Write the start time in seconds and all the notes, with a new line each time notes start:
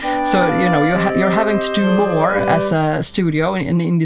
0.00 B3 D4 D5 G5
0.48 F5
0.90 C4 G4 D#5
1.37 C5
1.80 F3 G#4 D5
2.27 G3 G4 B4